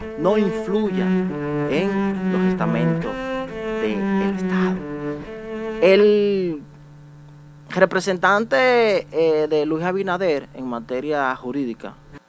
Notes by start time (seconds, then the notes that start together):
0.00 A3
0.85 F#3
1.28 D3
1.74 G3
2.15 F#3
2.58 E3
3.04 C4
3.49 A3
3.89 G3
4.33 F#3
4.77 D3
5.25 A3
6.10 D3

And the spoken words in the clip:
no influyan en los estamentos del Estado. El representante eh, de Luis Abinader en materia jurídica,